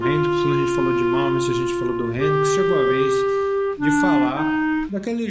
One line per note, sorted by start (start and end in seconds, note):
0.00 2.16 F4
2.17 3.77 G4
3.77 4.31 D4
4.32 4.86 D#4